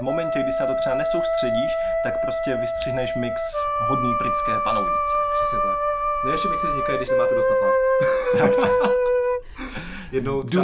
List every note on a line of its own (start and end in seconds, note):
0.00 3.52 E5
3.52 7.05 D5
7.07 8.24 C5
8.24 9.41 B4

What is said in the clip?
momentě, kdy se na to třeba nesoustředíš, tak prostě vystřihneš mix hodný britské panovnice. Přesně tak. Nejlepší mixy vznikají, když nemáte dost tapáku. Tak, tak. Jednou třeba,